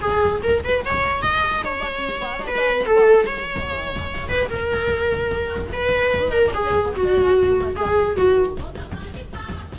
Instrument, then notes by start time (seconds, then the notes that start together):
viola
0.00 G#4
0.43 A#4
0.63 B4
0.84 C#5
1.22 D#5
1.65 C#5
2.47 B4
2.85 A4
3.26 C#5
4.28 B4
4.49 A#4
5.72 B4
6.31 A#4
6.53 G#4
6.95 F#4
7.75 G#4
8.16 F#4